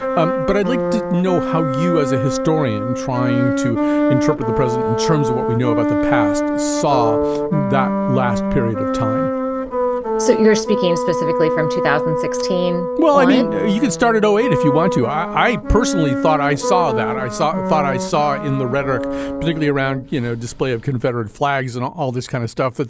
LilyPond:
\new Staff \with { instrumentName = "bassoon" } { \time 4/4 \tempo 4 = 96 c'4 f4 c'2~ | c'4 cis'4 d'4 a4~ | a4 d'2 d4 | g2 c'4. b8 |
a4 b2.~ | b4 e2 b4 | gis4 cis'4. b8 a8 gis8 | fis4 gis4 cis2 | }